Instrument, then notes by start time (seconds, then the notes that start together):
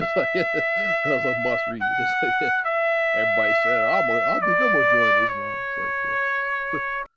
trumpet
0.00 E5
1.79 F#5
2.64 E5
4.41 D5
5.28 C#5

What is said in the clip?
It's like it was a must read. It's like yeah. everybody said, "I'm, a, I think I'm gonna join Islam." It's like yeah